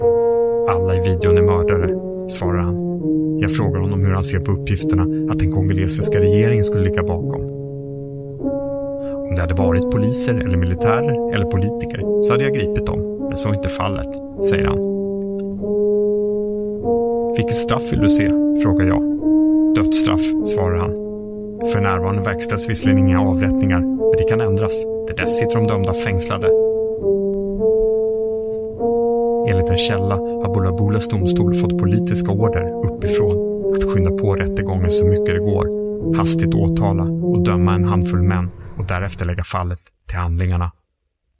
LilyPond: \new Staff \with { instrumentName = "tuba" } { \time 4/4 \tempo 4 = 50 ais4 gis8 fis8 f8 dis8 cis4 | dis4 gis4 cis4 cis'4 | b4 ais4 gis4 cis'4 | g4 gis4 ais4 d'4 |
dis'4 gis4 ais4 c'4 | a4 ais4 a8 g8 a4 | ais2 f4 ais8 gis8 | g4 gis4 e4 f4 | }